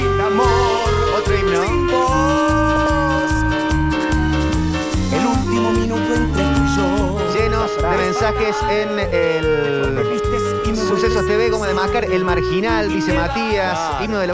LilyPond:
\new Staff \with { instrumentName = "clarinet" } { \time 4/4 \tempo 4 = 145 g'2 gis'4 g'4 | f'4 dis'2.~ | dis'1~ | dis'16 c'4 f'4 dis'4 cis'8.~ |
cis'4~ cis'16 gis'2~ gis'8.~ | gis'2 ais'2 | gis'2 fis'2 | gis'4 fis'4. e'8 dis'4 | }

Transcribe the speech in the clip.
Amor, otro himno. El último minuto entre tú y yo. Llenos de mensajes en el Sucesos TV, como de Mascar, El Marginal, dice Matías, himno del